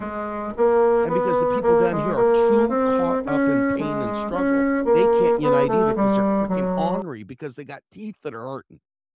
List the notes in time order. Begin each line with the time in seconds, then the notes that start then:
0.00 G#3
0.57 A#3
1.07 B3
1.62 A#3
1.91 G#3
2.15 A#3
2.69 C4
3.25 C#4
3.78 G#3
4.31 C#4
4.84 A#3
5.42 B3
5.67 A3
5.95 G3
6.48 F#3